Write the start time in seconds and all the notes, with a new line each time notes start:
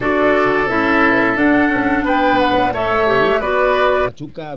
0.00 D4 F#4 A4 D5
0.68 C#4 E4 E5
1.35 D4 F#5
1.68 C#4
2.03 B3 B4 G5
2.38 F#5
2.72 A3 A4 C#5 E5
3.06 G4
3.39 B3 F#4 B4 D5